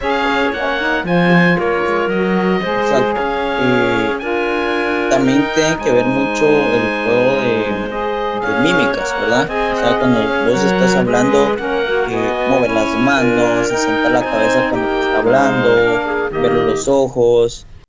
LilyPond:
<<
  \new Staff \with { instrumentName = "oboe" } { \time 4/4 \tempo 4 = 114 f''4 fis''4 gis''4 cis''4 | dis''2 f''2 | gis''2 g''4 gis''4~ | gis''2. dis''4 |
f''4 fis''4 gis''8 fis''8 f''4 | fis''4 dis''4 fis''4 gis''4~ | gis''2 g''4 gis''4 | g''4 f''2 dis''4 | }
  \new Staff \with { instrumentName = "clarinet" } { \time 4/4 cis''2 c''4 ais'4~ | ais'4 c''4 cis''2 | ais'2. c''4~ | c''1 |
cis''2 dis''4. cis''8~ | cis''4 b'4 ais'4 dis''4 | cis''4 ais'2 c''4 | g'4 c''4 ais'8 gis'8 g'4 | }
  \new Staff \with { instrumentName = "saxophone" } { \time 4/4 gis'4 cis'8 dis'8 f'2 | fis'4 gis'2. | f'2 dis'2~ | dis'2. gis'4~ |
gis'4 ais'4 gis'2 | ais'4 gis'4 cis'8 fis'4. | e'4 f'4 dis'2~ | dis'2 d'4 ais4 | }
  \new Staff \with { instrumentName = "cello" } { \time 4/4 cis'4 ais4 f4 ais8 gis8 | fis4 gis4 cis'2 | d'2 dis'4 gis4~ | gis1 |
cis'4 ais4 c'4 cis'4 | fis4 gis4 ais4 b4 | cis'4 d'4 dis'4 c'4 | ais4 gis4 ais4 dis4 | }
>>